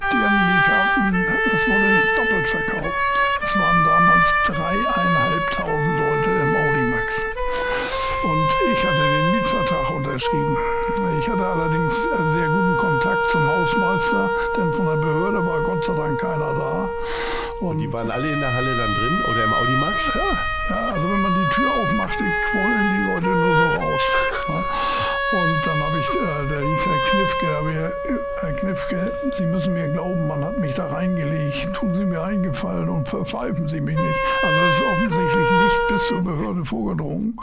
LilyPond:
\new Staff \with { instrumentName = "oboe" } { \time 4/4 \tempo 4 = 53 g'4 a'4. cis''8 d''4 | cis''4 a'4. b'8 c''4~ | c''4 ais'2.~ | ais'1 |
dis''2~ dis''8 cis''4 gis'8~ | gis'8 ais'8 c''8 cis''2 c''8~ | c''8 cis''2.~ cis''8~ | cis''2 c''4 ais'4 | }